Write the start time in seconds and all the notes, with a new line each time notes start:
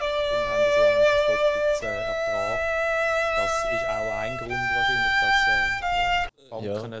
0.00 D5
1.82 E5
4.49 G5
5.81 F5